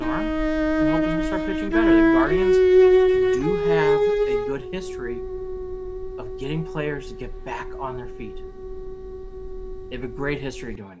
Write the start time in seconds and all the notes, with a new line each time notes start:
0.01 D#4
1.71 E4
2.27 F#4
3.42 G#4
4.53 F#4